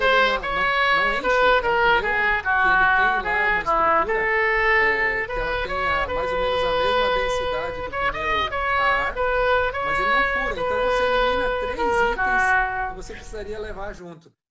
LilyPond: \new Staff \with { instrumentName = "oboe" } { \time 4/4 \tempo 4 = 148 c''4 cis''2 b'4 | ais'4 gis'4 fis'2 | gis'4 e'4 a'2~ | a'4 b'4 cis''4 b'4~ |
b'2.~ b'8 cis''8 | dis''4 cis''4. b'4. | cis''2 b'2~ | b'4 ais'4 fis'2 | }